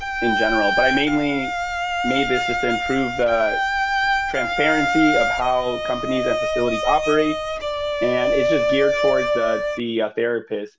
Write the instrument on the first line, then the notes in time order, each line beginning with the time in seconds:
violin
0.00 G5
1.07 F5
3.27 G5
4.33 F5
5.40 D#5
7.61 D5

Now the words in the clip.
in general. But i mainly made this just to improve the transparency of how companies and facilities operate and it's just geared towards the the uh, therapist.